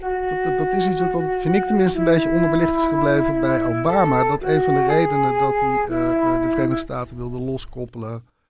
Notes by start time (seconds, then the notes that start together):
0.00 F#4
1.94 E4
3.88 A4
4.41 F#4
4.89 G#4
5.88 E4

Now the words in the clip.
dat, dat, dat is iets dat, dat, vind ik tenminste, een beetje onderbelicht is gebleven bij Obama. Dat een van de redenen dat hij eh, eh, de Verenigde Staten wilde loskoppelen